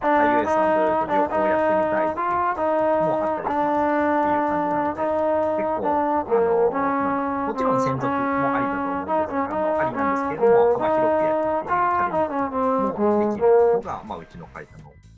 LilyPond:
\new Staff \with { instrumentName = "trombone" } { \time 4/4 \tempo 4 = 139 d'4 dis'4. d'8 dis'4~ | dis'4 f'4 dis'2 | d'2.~ d'8 dis'8~ | dis'4. d'4 ais4 cis'8~ |
cis'4. c'4 cis'4.~ | cis'4 dis'8 cis'8 dis'4 cis'4 | ais4 dis'2 f'4 | dis'8 cis'8 c'4 gis4 ais4 | }